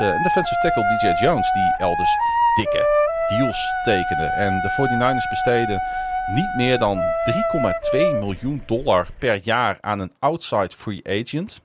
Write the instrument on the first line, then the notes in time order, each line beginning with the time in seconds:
flute
0.00 G#5
0.44 F5
1.33 F#5
1.78 G#5
2.18 A#5
2.64 D5
3.07 E5
3.51 F#5
6.93 E5
7.81 D5